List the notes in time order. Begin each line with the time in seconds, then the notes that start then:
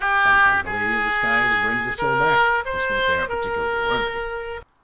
0.00 G4
0.65 G#4
1.98 A#4
2.65 C5
3.28 A#4